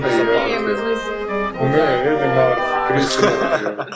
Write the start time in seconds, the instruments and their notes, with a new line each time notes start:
0.00 bassoon D#4, viola G4, oboe A#4, flute D#5
0.25 bassoon C#4
0.49 bassoon C4, oboe C5
0.76 bassoon A#3
1.01 bassoon G#3, viola G#4
1.27 bassoon G3, oboe D5
1.51 bassoon F3, viola A#4, oboe D#5, flute G5
2.04 bassoon A#3, oboe D5, flute F5
2.55 bassoon B3, viola G4, flute G5
3.07 bassoon C4, oboe C5, flute D#5